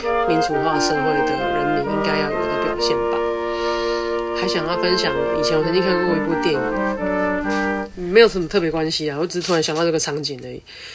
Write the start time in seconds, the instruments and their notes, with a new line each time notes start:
0.00 bassoon A#3, clarinet G#4, oboe D5, flute F5
0.26 oboe C5
0.48 bassoon D#4, clarinet G4, oboe A#4, flute G5
0.70 bassoon D4, clarinet F4
0.93 bassoon C4, clarinet D#4, oboe C5
1.15 bassoon A#3
1.37 bassoon G#3, clarinet F4, flute F5
1.82 bassoon G3, clarinet G4, oboe A#4, flute D#5
2.29 bassoon A3, clarinet F4, oboe C5
2.76 bassoon A#3, oboe A#4, flute D5
4.68 bassoon A3, flute C5, oboe C5
5.12 bassoon A#3, flute D5
5.39 oboe A#4
5.60 bassoon F3, oboe A4, flute C5
5.83 clarinet D#4
6.05 bassoon G3, clarinet D4, flute A#4
6.28 bassoon A#3, oboe G4
6.50 bassoon A3, clarinet D#4, oboe F#4, flute C5
6.71 bassoon G3, oboe G4
6.96 bassoon F#3, clarinet D4, oboe A4, flute D5
7.42 bassoon G3, oboe G4, flute A#4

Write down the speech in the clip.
民主化社会的人民应该要有的表现吧。还想要分享，以前我曾经看过一部电影，没有什么特别关系啊，我只是突然想到这个场景而已。